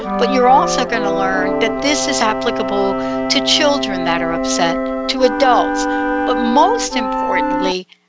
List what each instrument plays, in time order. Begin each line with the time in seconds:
0.00 bassoon G3, clarinet B3, oboe G4, flute D5
0.47 bassoon F3
0.86 bassoon E3, clarinet C4, flute E5
1.30 bassoon D3
1.73 bassoon C3
4.31 bassoon C4
5.16 bassoon B3, clarinet D4, flute G5
6.88 clarinet C4, bassoon C4, flute A5
7.34 clarinet D4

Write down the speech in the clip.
but you're also going to learn that this is applicable to children that are upset, to adults, but most importantly,